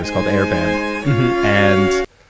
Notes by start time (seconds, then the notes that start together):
0.00 G#3 D#4 C5 G#5
1.01 C#4 C#5 F5
1.08 F4
1.56 F#4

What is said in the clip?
It was called Air Band. And